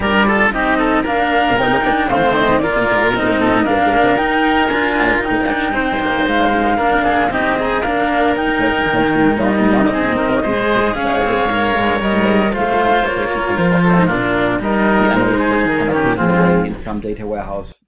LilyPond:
<<
  \new Staff \with { instrumentName = "flute" } { \time 4/4 \tempo 4 = 115 d''4 dis''4 f''4 g''4 | f''8 dis''8 d''4 dis''4 f''4 | g''4 gis''4 g''2 | f''2 dis''4 f''4 |
g''2 dis''2~ | dis''4 f''2 dis''4 | f''4 cis''4 c''4 ais'4 | dis''4 c''4 ais'4 gis'4 | }
  \new Staff \with { instrumentName = "oboe" } { \time 4/4 ais'8 a'8 g'8 a'8 ais'2 | c''4 ais'4. a'8 ais'4~ | ais'2. c''4~ | c''4 ais'8 gis'8 g'8 dis'8 ais'4~ |
ais'2. gis'8 ais'8 | c''4 cis''2. | c''4. ais'4 a'8 f'4 | ais'4. gis'4 g'8 f'4 | }
  \new Staff \with { instrumentName = "cello" } { \time 4/4 g'8 f'8 dis'4 d'4 dis'8 d'8 | c'4 f'4 dis'4 d'4 | dis'4 f'4 dis'2~ | dis'4 d'4 dis'8 gis'8 d'4 |
dis'1 | gis'2 ais'2 | f'2~ f'8. dis'16 d'4 | dis'2~ dis'8 cis'8 c'4 | }
  \new Staff \with { instrumentName = "cello" } { \time 4/4 g4 c'4 ais4 dis'4 | a4 ais4 c'4 ais4 | dis'4 d'4 dis'8 d'8 c'8 ais8 | gis4 ais4 c'4 ais4 |
dis'4 dis4 g4 c'4 | gis4 cis'8 c'8 ais8 gis8 g4 | a4 ais4 f4 ais,4 | g4 gis4 dis4 f4 | }
>>